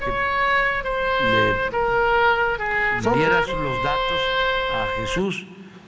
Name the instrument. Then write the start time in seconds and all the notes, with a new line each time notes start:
oboe
0.00 C#5
0.83 C5
1.72 A#4
2.58 G#4
3.03 A#4
3.47 C5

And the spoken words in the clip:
que le dieras los datos a Jesús